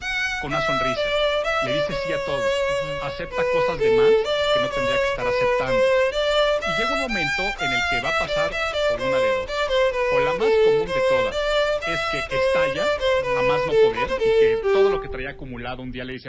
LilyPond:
\new Staff \with { instrumentName = "violin" } { \time 4/4 \tempo 4 = 127 fis''4 e''4 d''4 e''8 d''8 | cis''2. b'4 | a'4 d''4 cis''4 b'4 | c''4 d''4 e''4 g''4 |
f''4 e''8 d''8 e''8 d''8 c''4 | d''8 c''8 b'4 a'4 c''4 | d''4 e''4 c''4 d''8 c''8 | b'4 a'8 b'16 c''16 a'4 g'4 | }